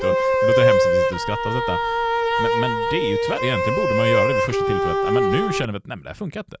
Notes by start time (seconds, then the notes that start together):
0.00 C5
1.12 A#4
3.36 C5
4.50 G4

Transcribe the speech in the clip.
det. Nu låter det hemskt att vi sitter och skrattar åt detta. Men, men det är ju tyvärr, egentligen borde man göra det vid första tillfället. Ja, men nu känner vi att nej, men det här funkar inte.